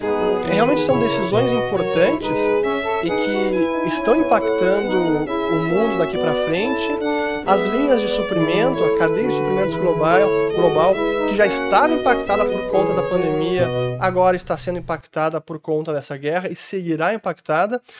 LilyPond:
<<
  \new Staff \with { instrumentName = "violin" } { \time 4/4 \tempo 4 = 137 gis'4 b'4 cis''4 dis''4 | cis''4 b'4 e''4 fis''4 | gis''2 fis''2 | e''2 d''4 a''4 |
fis''4 e''4 d''2 | cis''8 b'2~ b'8 cis''4 | dis''4 e''4 fis''4 dis''4 | e''8 dis''8 cis''2 dis''4 | }
  \new Staff \with { instrumentName = "horn" } { \time 4/4 dis'4 gis'8 fis'16 gis'8. ais'8 b'4 | ais'4 gis'4. cis''8 b'4~ | b'4 cis''2 b'8 a'8 | gis'4 fis'2 a'4~ |
a'4 b'2 gis'4 | a'2 gis'4 a'4~ | a'4 b'4 fis'2 | b'2 ais'4 b'4 | }
  \new Staff \with { instrumentName = "saxophone" } { \time 4/4 b2 e'4 fis'4~ | fis'8 e'8 dis'4 cis'8 a'8 gis'8 fis'8 | e'2. dis'4 | e'4 cis'4 b4 e'4 |
d'4 b2 e'4~ | e'4 fis'4 e'2 | fis'4 e'8 dis'8 cis'4 b8 cis'8 | b4 gis'4 fis'2 | }
  \new Staff \with { instrumentName = "tuba" } { \time 4/4 gis8 fis8 e8 dis8 cis4 b,4 | fis4 gis4 cis'4 dis'4 | e'8 dis'8 cis'8 b8 a4 b4 | cis'4 ais4 b4 cis'4 |
d'4 gis2 e4 | a4 d4 e4 a4 | gis8 fis8 gis4 ais4 b8 ais8 | gis8 fis8 e8 cis8 fis4 b,4 | }
>>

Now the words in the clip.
É, realmente são decisões importantes e que estão impactando o mundo daqui para frente. As linhas de suprimento, a cadeia de suprimentos global, global, que já estava impactada por conta da pandemia, agora está sendo impactada por conta dessa guerra e seguirá impactada.